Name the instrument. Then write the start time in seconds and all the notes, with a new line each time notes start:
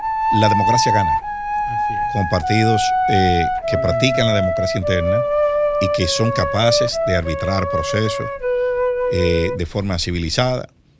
flute
0.00 A5
1.21 G#5
2.40 F#5
3.61 E5
4.81 D5
5.98 C#5
6.59 D5
6.91 E5
7.22 C#5
8.41 B4